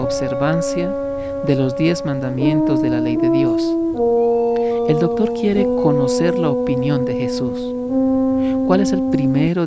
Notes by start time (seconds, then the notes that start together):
0.00 C#4
2.40 D#4
3.15 E4
3.93 A#3
5.55 B3
7.89 C4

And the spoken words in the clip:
observancia de los diez mandamientos de la ley de Dios. El doctor quiere conocer la opinión de Jesús. ¿Cuál es el primero